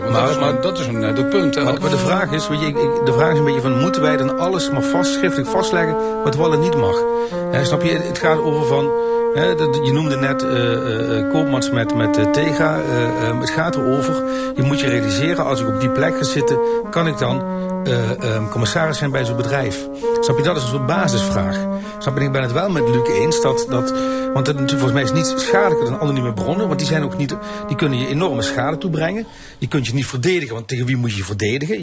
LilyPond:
\new Staff \with { instrumentName = "bassoon" } { \time 4/4 \tempo 4 = 66 c'4 cis'4 fis8 gis8 ais4 | c'4 cis'4 a4 ais4 | f4 ais2 c'4 | cis'4 d'4 dis'4 c'4 |
cis'4 c'4 ais8 gis8 fis4 | gis4 cis4 ais8 gis8 g4 | gis4 ais4 c'4 cis'8 c'8 | ais8 gis8 fis4 gis4 cis4 | }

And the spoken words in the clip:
Want Maar- dat is, maar- dat is een, net het punt. Maar, maar de vraag is, weet je, de vraag is een beetje van, moeten wij dan alles maar vast, schriftelijk vastleggen wat wel en niet mag? Hè, snap je? Het gaat over van, je noemde net eh eh, eh, Koopmans met, met Tega. het gaat erover, je moet je realiseren, als ik op die plek ga zitten, kan ik dan eh, ehm, commissaris zijn bij zo'n bedrijf? Snap je, dat is een soort basisvraag. Snap je, ik ben het wel met Luc eens dat, dat want het, volgens mij is niets schadelijker dan anonieme bronnen, want die zijn ook niet, die kunnen je enorme schade toebrengen. Je kunt je niet verdedigen, want tegen wie moet je je verdedigen?